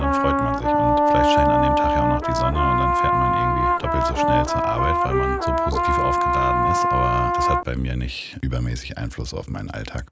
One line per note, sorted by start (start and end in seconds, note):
0.00 0.62 C#4
0.62 2.21 D4
2.21 2.53 E4
2.54 3.82 F4
3.82 4.13 E4
4.15 4.46 D4
4.46 4.76 E4
4.76 5.08 F4
5.09 5.40 G4
5.40 5.72 E4
5.75 7.63 F4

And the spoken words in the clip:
dann freut man sich. Und vielleicht scheint an dem Tag ja auch noch die Sonne und dann fährt man irgendwie doppelt so schnell zur Arbeit, weil man so positiv aufgeladen ist. Aber das hat bei mir nicht übermäßig Einfluss auf meinen Alltag.